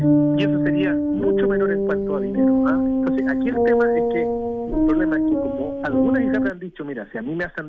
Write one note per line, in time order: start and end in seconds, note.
0.00 1.18 D4
1.18 2.34 G3
2.34 3.51 C4
3.53 4.71 A#3
4.72 5.30 D#4
5.30 5.89 C#4
5.90 6.49 C4